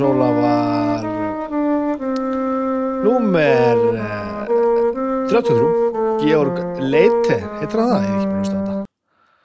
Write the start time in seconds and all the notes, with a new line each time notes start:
0.00 D4
1.01 D#4
1.49 D4
1.98 C4
3.43 A#3
3.97 G#3
4.46 A#3
4.93 C4
5.42 A#3
5.92 A3
6.38 F3
6.90 A#3
7.39 G#3
7.88 G3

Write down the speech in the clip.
sóla var Númer eh, 33 Georg Leite heitir hann það, ég er ekki búin að hlusta á þetta.